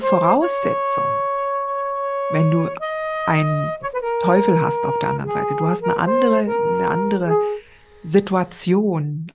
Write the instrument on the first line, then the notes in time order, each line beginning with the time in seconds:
saxophone
0.00 C5
0.38 C#5
2.79 D#5
3.81 C#5
3.93 B4
4.00 A#4
5.22 G#4
5.80 A#4
6.05 C5
6.45 A#4
7.23 G#4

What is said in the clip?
Voraussetzung, wenn du einen Teufel hast auf der anderen Seite. Du hast eine andere, eine andere Situation,